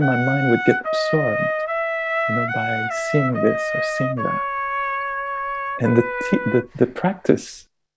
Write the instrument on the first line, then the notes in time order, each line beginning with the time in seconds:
trumpet
0.00 F#5
0.84 D#5
1.67 E5
2.48 F#5
2.90 E5
3.34 D#5
4.16 C#5
5.83 B4